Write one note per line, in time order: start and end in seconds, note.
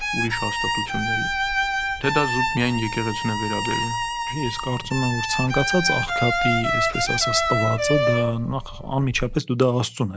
0.00 0.29 G#5
0.29 0.87 A#5
0.87 2.02 G5
2.02 2.59 A5
2.59 4.90 A#5
4.90 5.48 A5
5.49 6.07 G5
6.08 6.63 F5
6.63 6.92 E5
6.93 7.06 F5
7.06 7.20 G5
7.20 7.78 E5
7.78 8.35 D5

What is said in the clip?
ուրիշ հաստատությունների։ Թե դա զուտ միայն եկեղեցուն է վերաբերում։ Ես կարծում եմ, որ ցանկացած աղքատի, այսպես ասած, տվածը դա նախ անմիջապես դու դա Աստծուն